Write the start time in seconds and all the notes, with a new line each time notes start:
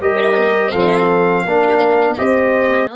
0.00 G3 G4 A#4 D#5
0.71 F3 C4 A4 F5
1.44 A#3 D4 A#4
2.17 C4 G4 C5 D#5